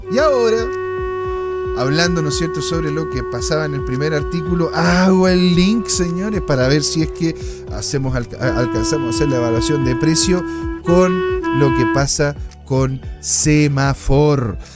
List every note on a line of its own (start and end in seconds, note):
0.02 8.41 F#4
8.41 10.81 E4
10.84 11.41 F#4
11.41 12.01 E4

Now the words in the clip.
Y ahora hablando, ¿no es cierto?, sobre lo que pasaba en el primer artículo. Hago el link, señores, para ver si es que hacemos, alcanzamos a hacer la evaluación de precio con lo que pasa con Semafor.